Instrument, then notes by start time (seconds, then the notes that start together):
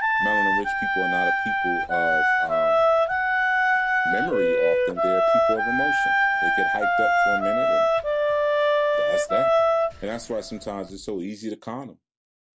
clarinet
0.00 A5
0.63 G5
1.88 F#5
2.48 E5
3.07 F#5
4.29 B4
4.95 E5
5.56 G5
6.80 F5
7.39 E5
8.03 D5
9.28 E5